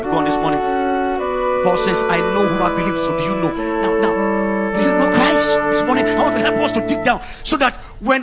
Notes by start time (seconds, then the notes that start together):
0.00 D4 F#4 A4 F#5
0.61 C#4
1.18 B3 B4 D5
1.75 A3
2.37 G#3 E4
2.92 E3
3.56 A3 A4 C#5
4.14 G3
4.71 F#3 D4 D5
5.31 D3
5.90 A2 E5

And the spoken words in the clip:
me go on this morning. Paul says, I know whom I believe. So do you know? Now, now, do you know Christ? This morning, I want to help us to dig down so that when,